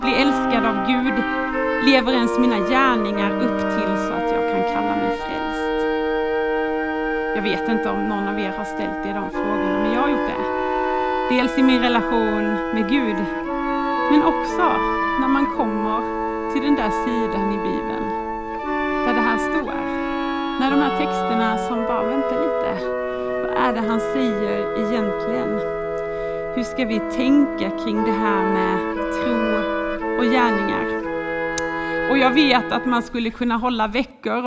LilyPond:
<<
  \new Staff \with { instrumentName = "flute" } { \time 4/4 \tempo 4 = 58 g'4 c''4 d''4 dis''4 | f''4 g''2.~ | g''4 gis''4 a''4 gis''4~ | gis''4 a''4 b''4 a''4~ |
a''2. gis''4 | fis''4 e''4 dis''4 e''4~ | e''2. cis''4 | d''4 cis''4 b'2 | }
  \new Staff \with { instrumentName = "oboe" } { \time 4/4 dis'4 g'8 a'8 ais'2~ | ais'1~ | ais'4 b'2.~ | b'4 cis''4 d''4 cis''4~ |
cis''2 d''4 cis''4~ | cis''4 b'2.~ | b'2. a'4 | b'4 a'4 gis'2 | }
  \new Staff \with { instrumentName = "clarinet" } { \time 4/4 c'4 dis'4 f'4 dis'4~ | dis'8 d'8 dis'2.~ | dis'4 f'4 fis'4 e'4~ | e'1~ |
e'2 fis'4 e'4 | a'4~ a'16 gis'8. fis'4 gis'4~ | gis'2 e'2~ | e'1 | }
  \new Staff \with { instrumentName = "bassoon" } { \time 4/4 c4 c'4 ais8 gis8 g4 | ais4 dis2. | dis'4 d'4 dis'4 e'4~ | e'8 dis'8 cis'8 b8 a8 gis8 a4~ |
a2 d'4 cis'4 | fis4 b4 b,4 e4~ | e2 gis4 a4 | gis4 a4 e2 | }
>>